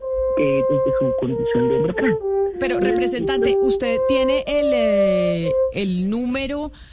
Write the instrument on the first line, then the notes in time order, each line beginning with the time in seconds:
horn
0.00 C5
1.28 A#4
1.92 A4
2.20 G4
2.52 F4
3.19 G4
3.81 C5
4.45 D5
5.42 C5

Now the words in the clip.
eh, desde su condición de hombre trans. Pero, representante, ¿usted tiene el, eh, el número